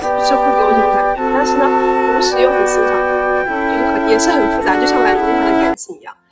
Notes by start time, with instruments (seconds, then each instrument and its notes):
0.00 bassoon B3, cello G4, saxophone D5, flute G5
1.15 bassoon C4, cello F#4, saxophone A4, flute A5
2.28 bassoon B3, saxophone D5, flute G5
3.45 bassoon C#4, cello E4, saxophone A4
4.62 bassoon D4, cello F#4, flute F#5
5.16 bassoon C#4, cello E4